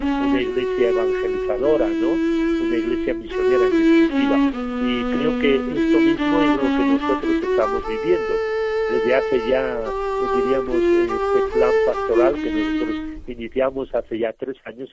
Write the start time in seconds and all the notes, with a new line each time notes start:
0.00 C#4
0.41 F#4
1.63 E4
3.30 F#4
3.71 E4
4.09 C#4
4.53 B3
5.75 E4
6.18 D4
6.58 C#4
7.00 D4
7.23 E4
7.42 F#4
7.61 G4
7.84 A4
9.85 G4
10.71 F4
11.08 G4
11.51 A4
11.93 G4
12.12 F4
12.34 D#4